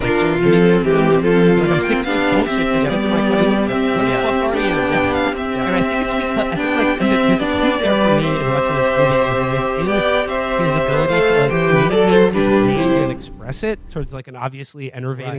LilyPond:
<<
  \new Staff \with { instrumentName = "violin" } { \time 4/4 \tempo 4 = 146 ais'4 a'4 g'4 a'4 | d''8 g''8 f''4 e''4 d''4~ | d''4 e''2 g''4~ | g''8 f''8 e''2. |
g''4 e''4 d''2 | e''1 | g''4 e''2 f''4 | g''4 d''8 c''8 b'4 c''4 | }
  \new Staff \with { instrumentName = "violin" } { \time 4/4 f'2 g'4 f'4~ | f'4 g'2.~ | g'1~ | g'1~ |
g'2. b'4 | c''1 | d''4 c''2.~ | c''8 b'8 a'4 g'2 | }
  \new Staff \with { instrumentName = "viola" } { \time 4/4 d'4 c'2. | ais8 c'8 d'4 c'4 b4~ | b4 c'2 d'4~ | d'4 c'2. |
d'4 c'4 d'4 g'4~ | g'1~ | g'2. a'4 | g'4 a'4 d'4 e'4 | }
  \new Staff \with { instrumentName = "cello" } { \time 4/4 d8 e8 f4 e4 f4 | ais4 b4 c'4 g4~ | g4 c'2 b4~ | b4 c'2. |
b4 c'4 b4 g4 | c'1 | b4 c'4. b8 a4 | e4 fis4 g4 c4 | }
>>